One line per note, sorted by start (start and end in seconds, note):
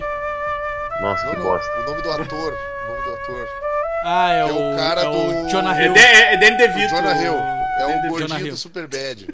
0.00 0.90 D5
0.90 1.34 E5
1.34 2.24 D5
2.26 3.61 C#5
3.61 3.82 D5
3.82 4.03 E5
4.03 4.48 F5
4.52 5.42 E5
5.42 6.77 F#5
6.77 7.21 G5
7.21 8.10 F#5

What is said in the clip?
cara? Nossa, Não, que não. bosta. O nome do ator. O nome do ator. Ah, é, É o o, cara é o do- Jonah É, Hill. É Dan O DeVito. Jonah Hill. É o gordinho do Superbad.